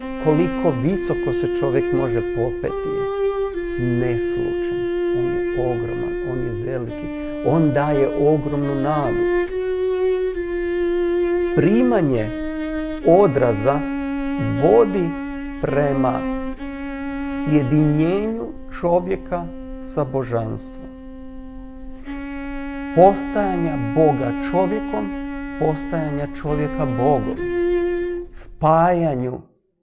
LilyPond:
\new Staff \with { instrumentName = "viola" } { \time 4/4 \tempo 4 = 68 c'4 f'2 g'4 | f'2.~ f'8. d'16~ | d'4.~ d'16 dis'8 f'8 fis'4 f'16~ | f'4.~ f'16 dis'4 cis'4~ cis'16~ |
cis'4.~ cis'16 c'4 cis'4~ cis'16~ | cis'8. c'2.~ c'16~ | c'4 cis'2.~ | cis'2 c'4 f'4 | }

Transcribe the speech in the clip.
koliko visoko se čovjek može popeti je neslučen. On je ogroman, on je veliki. On daje ogromnu nadu. Primanje odraza vodi prema sjedinjenju čovjeka sa božanstvom. Postajanja Boga čovjekom, postajanja čovjeka Bogom. Spajanju